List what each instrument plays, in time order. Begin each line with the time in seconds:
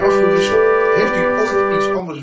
0.00 tuba G3, trombone G4, horn B4, trumpet D5
0.50 tuba A3
1.01 tuba B3
1.50 tuba G3